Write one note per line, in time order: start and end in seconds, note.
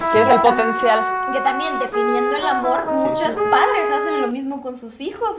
0.00 0.47 E4
0.48 1.91 F#4
1.92 2.39 G#4
2.41 2.63 F#4
2.63 2.85 E4
2.85 3.32 D#4
3.36 4.31 G#4